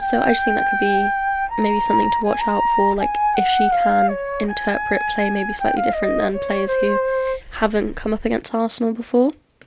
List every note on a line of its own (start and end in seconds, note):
0.00 1.48 G5
1.48 2.23 A#5
2.23 2.39 G#5
2.39 2.94 A#5
2.98 3.34 G#5
3.34 3.71 F#5
3.71 4.08 F5
4.08 4.45 C#5
4.47 5.58 G#5
5.59 5.76 G5
5.76 5.93 F5
5.93 6.30 D#5
6.32 6.67 C#5
6.67 7.41 C5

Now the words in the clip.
So i just think that could be maybe something to watch out for like if she can interpret play maybe slightly different than players who haven't come up against arsenal before